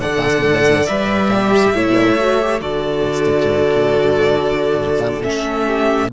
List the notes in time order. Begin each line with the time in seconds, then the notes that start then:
0.00 D3 A4 D5 F#5
0.86 G3 B4 E5
1.32 G4
1.74 A3 E4 C#5
2.19 F#4
2.41 G4
2.59 D3 F#4 A4 D5
5.22 A3 C#4 E5
5.66 G4